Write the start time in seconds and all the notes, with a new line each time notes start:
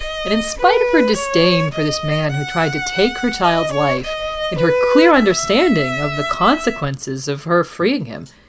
0.00 D#5
0.58 B4
1.14 C#5
1.71 D#5
2.29 F#5
3.42 D#5
3.70 C#5
4.03 D#5
4.56 B4
5.13 E5